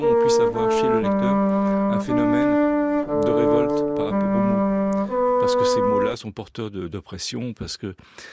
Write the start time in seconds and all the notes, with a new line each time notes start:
0.00 A#3
0.53 A3
1.01 G3
2.07 D4
3.06 D3
4.09 G3
5.07 B3